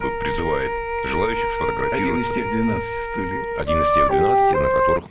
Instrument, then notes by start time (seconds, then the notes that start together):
flute
0.00 A#4
3.66 D5
4.09 G4
4.53 C5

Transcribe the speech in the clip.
бы призывает желающих сфотографироваться. Один из тех 12 стульев. Один из тех 12, на которых